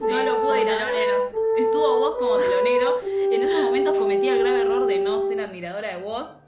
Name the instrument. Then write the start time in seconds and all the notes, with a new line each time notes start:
horn
0.00 A4
0.85 B4
1.33 A4
2.15 B4
3.02 G4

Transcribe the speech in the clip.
no lo pude ir a ver. Estuvo vos como telonero. En esos momentos cometí el grave error de no ser admiradora de vos.